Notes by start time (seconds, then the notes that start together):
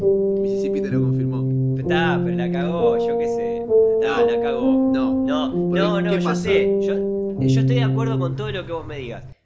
0.00 G3
0.90 C3
1.84 F3
2.78 A#3
3.68 A3
4.14 A#3
4.60 C4
5.52 F3
6.45 G3
7.38 C3